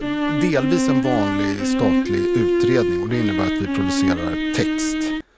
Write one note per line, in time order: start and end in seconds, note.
0.01 0.53 D4
0.54 1.03 C4
1.03 1.55 D4
1.58 2.04 C4
2.04 3.09 F4
3.11 3.64 D#4
3.65 4.16 C#4
4.16 5.20 D#4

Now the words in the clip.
delvis en vanlig statlig utredning och det innebär att vi producerar text.